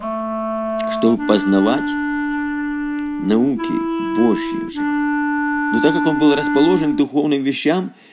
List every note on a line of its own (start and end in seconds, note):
0.00 1.16 A3
1.16 3.51 D4
3.56 4.72 E4
4.72 7.05 D4